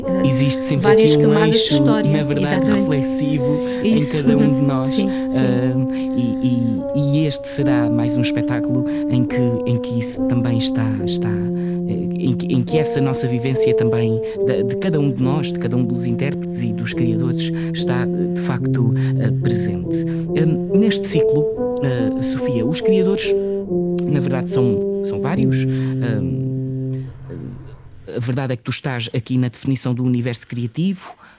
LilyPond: \new Staff \with { instrumentName = "tuba" } { \time 4/4 \tempo 4 = 71 c'4 a4 d'4 c'4 | b4 c'2. | cis'4 d'2 b4 | c'4 f2 ais4 |
a4 g4 f2 | e4 f4 c4 f8 e8 | f8 g8 a8 b8 c'8 b8 a8 g8 | f4 g4 c2 | }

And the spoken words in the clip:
Uh, Existe sempre várias aqui um camadas eixo, de história. Na verdade, Exatamente. reflexivo Isso. em cada um de nós. sim, sim. Uh, e, e, e, este será mais um espetáculo em que, em que isso também está. está eh, em que, em que essa nossa vivência também de, de, cada um de nós, de cada um dos intérpretes e dos criadores, está de facto uh, presente. Um, neste ciclo, uh, Sofia, os criadores, na verdade, são são vários. Um, a verdade é que tu estás aqui na definição do universo criativo,